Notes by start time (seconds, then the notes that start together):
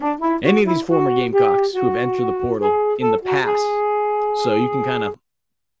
0.00 D4
0.19 E4
0.41 F#4
0.63 E4
0.87 F#4
1.30 G4
1.71 F#4
2.58 G#4
2.98 A4
3.21 F#4
3.42 G#4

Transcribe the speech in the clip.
any of these former Gamecocks who have entered the portal in the past. So you can kind of